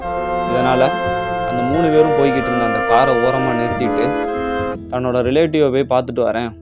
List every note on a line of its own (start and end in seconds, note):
0.00 1.92 F3
0.00 1.89 A4
0.00 1.90 C5
0.00 4.75 F5
1.89 2.39 A#3
1.89 3.80 A#4
1.89 3.82 D5
2.39 2.86 C4
2.86 3.33 A#3
3.36 3.79 D#4
3.79 4.27 D4
3.79 4.75 G#4
3.79 4.26 B4
4.26 4.75 C4
4.26 4.74 C5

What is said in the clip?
இதனால் அந்த மூணு பேரும் போய்கிட்டு இருந்த அந்த காரை ஓரமாக நிறுத்திட்டு தன்னோட ரிலேட்டிவை போய் பார்த்துட்டு வரேன்.